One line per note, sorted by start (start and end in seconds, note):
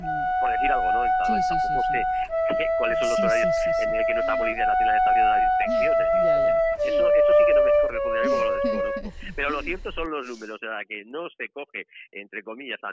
0.00 2.26 F#5
2.28 4.53 E5
4.53 5.63 F#5
5.63 6.76 E5
6.77 7.90 D5
7.91 9.04 C#5